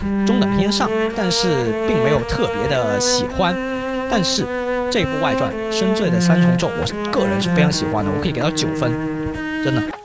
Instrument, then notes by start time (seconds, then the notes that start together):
cello
0.01 G3
0.84 A3
1.10 A#3
1.65 A3
2.19 A#3
2.75 B3
3.30 C4
4.39 B3
4.97 C4
5.51 A3
6.04 F3
6.61 A#3
6.91 G#3
7.17 G3
7.44 F3
7.71 D#3
8.00 D3
8.28 D#3
9.34 D#4